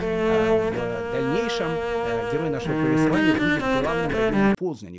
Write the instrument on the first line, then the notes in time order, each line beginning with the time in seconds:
cello
0.00 A3
0.76 A#3
2.65 D#3
3.13 D#4
3.38 D4
3.60 C4
3.85 A#3
4.12 A3
4.33 G3